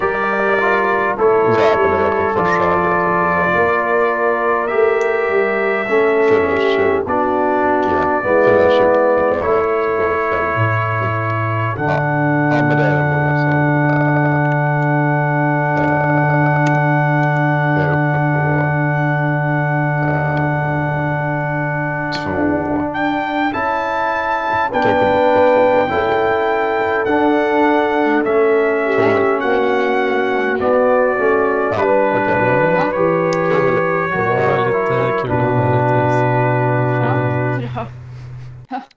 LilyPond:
<<
  \new Staff \with { instrumentName = "trumpet" } { \time 4/4 \tempo 4 = 51 d''4 cis''4 d''2 | e''2 d''2 | cis''2 fis''2~ | fis''1~ |
fis''2.~ fis''8 g''8 | a''4 g''2 fis''4 | e''4 fis''4 d''4 b'4 | cis''2 b'2 | }
  \new Staff \with { instrumentName = "horn" } { \time 4/4 ais'4 a'2 ais'4~ | ais'4 a'8 g'8 fis'4 e'4 | a'1~ | a'1~ |
a'1~ | a'4 b'4 a'2~ | a'8 g'8 fis'2 b'4~ | b'4 ais'4 fis'2 | }
  \new Staff \with { instrumentName = "trombone" } { \time 4/4 g'8 f'8 e'4 f'2 | g'4 cis'4 d'4 b4 | e'2 d'2~ | d'1~ |
d'1 | e'4 d'4 e'4 d'4 | cis'2 b8 cis'8 d'4 | g'4 fis'8 e'8 d'2 | }
  \new Staff \with { instrumentName = "tuba" } { \time 4/4 g4 a8 g8 f4 ais4 | a8 g8 a4 b4 gis4 | a4 a,4 d2~ | d1~ |
d2. d'4 | cis'4 b4 cis'4 d'4 | a4 ais4 b8 a8 g8 fis8 | e4 fis4 b,2 | }
>>